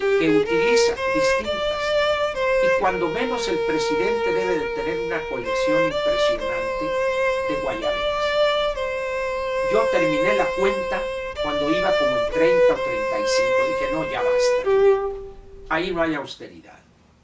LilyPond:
\new Staff \with { instrumentName = "violin" } { \time 4/4 \tempo 4 = 127 g'8 gis'8 ais'4 c''4 d''4~ | d''4 c''4 ais'2~ | ais'2.~ ais'8 c''8~ | c''8 d''4 c''2~ c''8~ |
c''8 d''2 c''4.~ | c''1 | d''2 b'4 c''4~ | c''2 b'4 g'4 | }